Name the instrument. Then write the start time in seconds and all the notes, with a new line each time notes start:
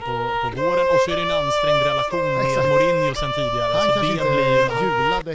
violin
0.00 A#4
0.56 C5
1.08 D5
2.10 C5
3.14 D5
4.18 C5
4.68 A#4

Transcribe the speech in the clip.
på, på våren och så är det en ansträngd relation med Exakt. Mourinho sen tidigare. Han så kanske det inte blir ju, han, julade